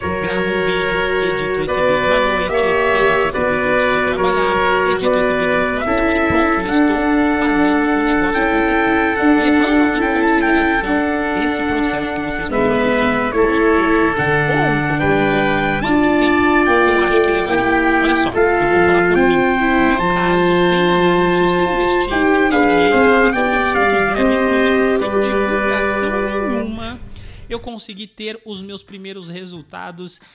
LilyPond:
<<
  \new Staff \with { instrumentName = "trumpet" } { \time 4/4 \tempo 4 = 72 cis''2 d''4 e''4 | d''4 cis''4 d''4 e''4 | fis''2 g''4 fis''4 | g''16 a''16 g''8 fis''2 e''4 |
cis''4 fis''4 g''4 a''4 | g''2 f''4 g''4 | a''2~ a''8 g''8 f''4 | g''8 f''8 dis''4 d''2 | }
  \new Staff \with { instrumentName = "oboe" } { \time 4/4 ais'2 b'4 cis''4 | b'4 ais'4 b'4 a'4~ | a'1~ | a'2. b'4 |
a'2 b'4 d''4~ | d''4 g'4 a'4 c''4~ | c''2. b'8 c''8 | d''4 c''4 b'2 | }
  \new Staff \with { instrumentName = "viola" } { \time 4/4 fis'2. g'4 | fis'2. e'4 | d'2 e'4 d'4 | e'4 d'2 b4 |
e'4 d'2 f'4~ | f'4 e'4 f'4. e'8 | f'2~ f'8 g'8 gis'4 | g'1 | }
  \new Staff \with { instrumentName = "tuba" } { \time 4/4 fis2 b4 ais4 | b4 fis4 b4 cis'4 | d'2 cis'4 d'4 | cis'4 d'2 gis4 |
a4 d4 g4 d'4 | ais8 a8 ais4 a8 f8 c'4 | f2 f'8 dis'8 d'8 c'8 | b8 g8 c'4 g2 | }
>>